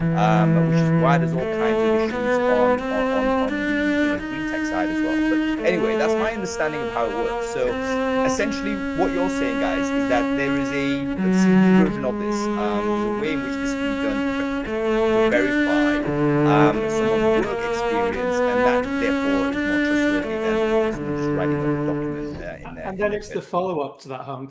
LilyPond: \new Staff \with { instrumentName = "cello" } { \time 4/4 \tempo 4 = 86 e2 a4 b4 | c'4 d'4 dis'2 | a4 ais2 c'4 | cis'1 |
fis4 gis2 cis'4~ | cis'4 a4 d'4 d4 | a4 ais4 b4 cis'4 | d'4 a4 d2 | }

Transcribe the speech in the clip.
um, which is why there's all kinds of issues on on on the you know green tech side as well. But anyway, that's my understanding of how it works. So essentially, what you're saying, guys, is that there is a, a CV version of this. Um, there's a way in which this can be done to ver- to verify um, someone's work experience, and that therefore is more trustworthy than someone just writing up a document uh, in there. And then it's the follow up to that, Hung.